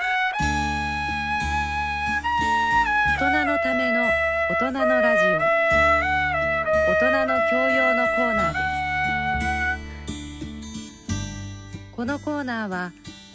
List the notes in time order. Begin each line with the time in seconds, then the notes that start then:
0.00 F#5
0.32 G#5
2.23 A#5
2.85 G#5
3.17 F#5
3.46 E5
4.78 D#5
5.39 E5
6.01 F#5
6.33 E5
6.65 D#5
7.27 E5
8.53 F#5